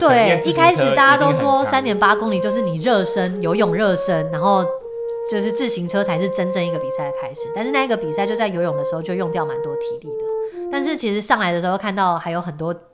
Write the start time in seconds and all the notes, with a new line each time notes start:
0.00 A#4
0.72 C5
1.76 G#4
2.24 C5
2.78 A#4
3.30 G#4
3.80 C#5
4.29 C5
4.81 A#4
5.84 C5
7.36 A#4
7.61 A4
7.85 A#4
8.50 C5
8.99 A#4
10.04 A4
10.52 F4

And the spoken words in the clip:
对，一开始大家都说三点八公里就是你热身，游泳热身，然后就是自行车才是真正一个比赛的开始。但是那个比赛就在游泳的时候就用掉蛮多体力的。但是其实上来的时候看到还有很多